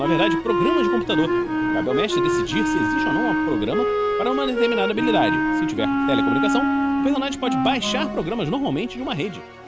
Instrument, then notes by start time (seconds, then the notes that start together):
clarinet
0.00 E4
0.44 F4
1.05 D#4
1.25 F4
1.45 D#4
1.86 G#4
2.07 F4
2.47 D#4
3.68 G#4
4.52 A#4
4.93 D#4
5.74 C#4
7.38 C4
7.78 G#3